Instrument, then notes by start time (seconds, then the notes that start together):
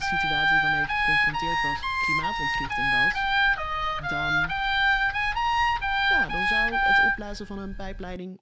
oboe
0.00 G5
0.88 G#5
1.33 A#5
1.82 C6
2.22 A#5
2.69 G#5
3.14 G5
3.56 D#5
4.03 F5
4.48 G5
5.13 G#5
5.35 A#5
5.81 G5
6.28 G#5
6.71 G5